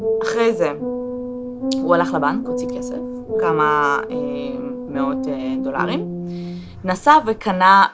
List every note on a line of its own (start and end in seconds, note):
0.00 0.79 A3
0.79 1.60 B3
1.60 2.42 C4
2.44 3.27 B3
3.28 4.09 A3
4.09 4.91 B3
4.93 5.75 C4
5.76 6.58 F3